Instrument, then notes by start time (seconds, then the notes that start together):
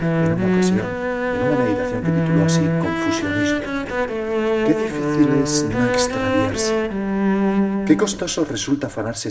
cello
0.00 E3
0.37 F#3
0.82 B3
2.02 E3
2.83 E4
3.21 D4
3.64 C#4
3.89 B3
4.08 A3
4.89 D3
5.73 B3
6.10 C4
6.53 A3
6.89 G3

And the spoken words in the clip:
en una ocasión, en una meditación que tituló así Confusionismo, qué difícil es no extraviarse, qué costoso resulta afanarse